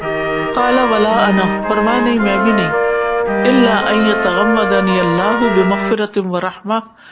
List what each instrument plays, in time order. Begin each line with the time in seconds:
0.00 cello D#3, trombone G4, oboe A#4, trumpet D#5
0.55 cello A#3, trombone F4, trumpet D5
1.07 cello G3, trombone D#4, trumpet D#5
1.62 cello G#3, oboe G#4, trumpet C5
2.16 cello A3, trombone C4, oboe F4, trumpet F5
2.46 trumpet D#5
2.69 trombone A#3, cello A#3, trumpet D5
3.24 cello G3, oboe G4, trumpet D#5
3.79 cello A3, trombone C4, oboe F4
4.32 trombone A#3, cello A#3, trumpet D5
4.85 trombone F4, oboe A#4
5.41 cello A3, trombone G4, trumpet E5
5.69 cello G3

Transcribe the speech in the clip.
کالا ولا انا فرمایا نہیں میں بھی نہیں اللہ ائت اللہ بے و رحما